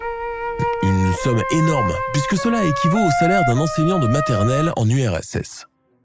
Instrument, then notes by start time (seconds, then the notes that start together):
flute
0.00 A#4
1.17 C5
2.36 C#5
2.94 F5
3.53 D#5